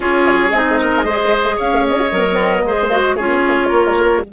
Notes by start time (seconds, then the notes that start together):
0.00 C#4 F4 G#4 C#5
0.51 C4 D#4 D#5
0.79 A#4
1.04 G#3 G#4 C5
1.56 C#4 C#5 F5
1.86 D#5
2.11 F#3 A#4
2.63 G#3 G#4 C5
2.91 F#4
3.16 C#4 F4 G#4 C#5
3.68 A#3 A#4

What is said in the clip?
там, я тоже самое приехала в Петербург, не знаю, куда сходить, там, подскажи, то есть